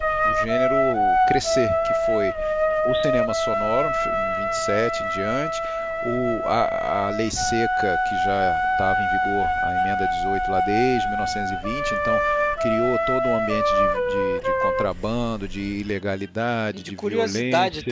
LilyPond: \new Staff \with { instrumentName = "flute" } { \time 4/4 \tempo 4 = 129 dis''4 e''4 fis''4 e''4~ | e''4 dis''2 e''4~ | e''1~ | e''2.~ e''8. fis''16~ |
fis''1~ | fis''1~ | fis''4 d''2 e''4~ | e''4 d''4 b'4 c''4 | }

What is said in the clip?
o gênero crescer, que foi o cinema sonoro, em 27 em diante, o, a, a, lei seca que já estava em vigor, a emenda 18 lá desde 1920, então criou todo um ambiente de, de, de contrabando, de ilegalidade, e de, de curiosidade violência.